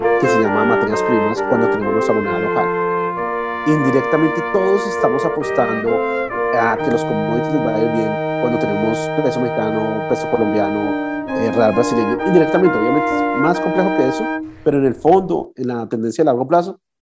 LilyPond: <<
  \new Staff \with { instrumentName = "trumpet" } { \time 4/4 \tempo 4 = 133 d''8 c''8 ais'4 c''4 ais'4 | c''2. d''4~ | d''1 | dis''4 f''4 d''4 g''4~ |
g''1~ | g''1~ | g''4 gis''2 g''4 | f''2 g''2 | }
  \new Staff \with { instrumentName = "horn" } { \time 4/4 f'4 g'4 a'4 g'4 | f'8 g'8 a'2 ais'4~ | ais'1~ | ais'4 c''4 ais'2~ |
ais'1~ | ais'1~ | ais'4 c''4 ais'2~ | ais'1 | }
  \new Staff \with { instrumentName = "trombone" } { \time 4/4 ais8 c'8 d'4 dis'4 d'4 | c'4 f'2.~ | f'1 | g'4 c'4 f'4 dis'4~ |
dis'1~ | dis'1~ | dis'2 f'4 dis'4 | f'2 dis'2 | }
  \new Staff \with { instrumentName = "tuba" } { \time 4/4 ais8 a8 g4 fis4 g4 | a4 f2 ais4~ | ais2. a4 | g4 a4 ais4 dis4~ |
dis1~ | dis2. dis'4 | d'4 c'4 d'4 dis'4~ | dis'4 d'4 dis'2 | }
>>